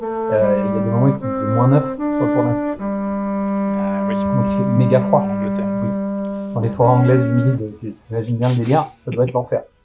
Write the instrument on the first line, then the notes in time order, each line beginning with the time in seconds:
bassoon
0.00 A3
0.39 G3
1.19 C4
1.97 D4
2.78 G3
6.77 C#4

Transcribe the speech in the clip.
Il y a des moments où il faisait moins 9 sur le tournage. Ah oui, Donc il fait méga froid. en Angleterre. Dans les forêts anglaises humides, tu- t'imagines bien le délire, ça doit être l'enfer.